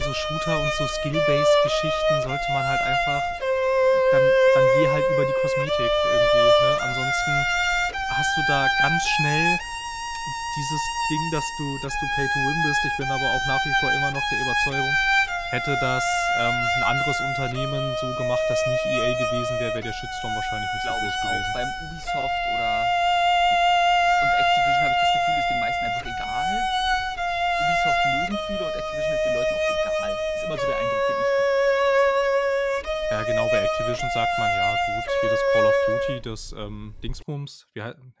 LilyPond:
\new Staff \with { instrumentName = "violin" } { \time 4/4 \tempo 4 = 53 dis''4 d''8 dis''8 f''4 c''4~ | c''4 d''4 f''4 g''4 | gis''8 ais''2 gis''4 g''8~ | g''8 gis''8 g''8 f''2 dis''8~ |
dis''4. fis''2 f''8~ | f''2. fis''4 | f''4 dis''2 cis''4~ | cis''4 dis''4 f''4 cis''4 | }